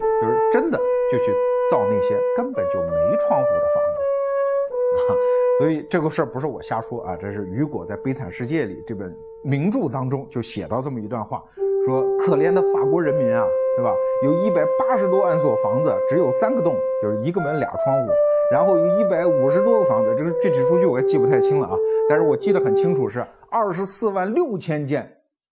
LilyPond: \new Staff \with { instrumentName = "horn" } { \time 4/4 \tempo 4 = 83 a'4 b'2~ b'8 cis''8 | d''4. cis''4 b'4. | a'1~ | a'1 |
g'2 c''2~ | c''1 | f''8 e''8 d''4. c''4. | b'4 g'4 a'4 g'4 | }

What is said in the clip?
就是真的就去造那些根本就没窗户的房子。啊，所以这个事儿不是我瞎说啊，这是雨果在《悲惨世界》里这本名著当中就写到这么一段话，说可怜的法国人民啊，对吧？有一百八十多万所房子，只有三个洞，就是一个门俩窗户，然后有一百五十多个房子，这个具体数据我也记不太清了啊，但是我记得很清楚是二十四万六千间